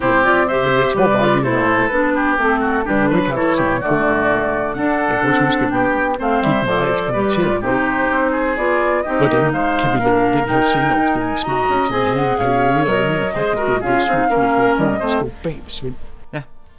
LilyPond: <<
  \new Staff \with { instrumentName = "flute" } { \time 4/4 \tempo 4 = 126 c''8 d''8 e''4 d''4 c''4 | b'4 a'4 b'4 cis''4 | d''2 fis''2 | g''4 f''8 e''8 d''2 |
c''2 d''4 dis''4 | f''2 g''4. gis''8 | ais''4 gis''8 fis''8 f''4 dis''4~ | dis''4 f''2 dis''4 | }
  \new Staff \with { instrumentName = "oboe" } { \time 4/4 g'4 c''4 b'4 a'4~ | a'8 g'4 fis'8 g'8 b'8 a'8 g'8 | fis'2 a'2 | g'4 c''2 b'4 |
g'4. gis'4. g'4 | c''4 ais'2. | dis''2 cis''2 | c''8 ais'8 gis'4 ais'4. c''8 | }
  \new Staff \with { instrumentName = "clarinet" } { \time 4/4 e'8 f'8 g'4. f'8 e'4 | d'4 c'4 d'4 e'4 | a2 d'2~ | d'4 c'4 a'4 g'8 f'8 |
dis'2 f'4 dis'4~ | dis'4 d'4 dis'2 | fis'4 gis'2 ais'4 | gis'8 fis'8 f'8 dis'8 cis'4. c'8 | }
  \new Staff \with { instrumentName = "bassoon" } { \time 4/4 c'2 g4 a4 | b4 a4 g8 fis8 e4 | d2 d'4 c'4 | b4 a8 g8 f4 g4 |
c4 c'4 b4 c'8 ais8 | gis4 ais4 dis4 dis'4~ | dis'8 cis'8 c'4 cis'4 fis4 | gis4 cis'8 c'8 ais4 g8 a8 | }
>>